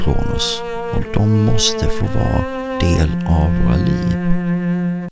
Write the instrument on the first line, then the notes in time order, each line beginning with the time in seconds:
cello
0.00 A#3
1.03 A3
2.04 C4
3.05 F3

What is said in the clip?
från oss och de måste få vara del av våra liv.